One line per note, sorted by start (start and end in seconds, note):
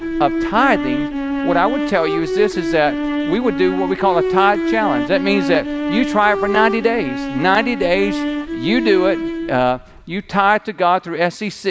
0.00 0.55 E4
0.55 1.11 D4
1.11 1.63 C#4
1.63 1.92 D4
1.94 2.22 G4
2.22 2.51 F#4
2.52 2.80 E4
2.83 3.39 D4
3.39 3.96 C#4
3.97 4.52 F#4
4.52 4.80 E4
4.80 5.08 D4
5.08 5.63 C#4
5.63 6.20 D4
6.22 6.78 G4
6.78 7.91 C#4
7.91 8.47 D4
8.47 9.60 E4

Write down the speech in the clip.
of tithing, what I would tell you is this is that we would do what we call a tithe challenge. That means that you try it for 90 days. 90 days, you do it. Uh, you tithe to God through SEC.